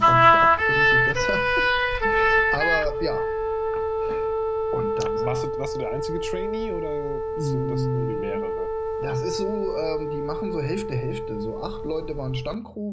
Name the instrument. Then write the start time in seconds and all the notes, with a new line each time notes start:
oboe
0.00 E4
0.57 A4
1.15 B4
2.01 A4
2.59 G#4
2.85 A4